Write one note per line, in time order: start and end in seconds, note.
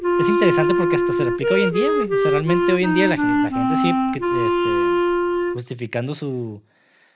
0.00 1.40 F4
1.40 1.71 A#4
1.71 2.06 G#4
2.07 2.42 G4
2.45 2.79 F4
2.79 3.14 D#4
3.14 3.48 D4
3.48 4.18 C4
4.19 5.57 F4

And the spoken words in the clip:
es interesante porque hasta se replica hoy en día, güey. O sea, realmente hoy en día la, gen- la gente sigue este, justificando su,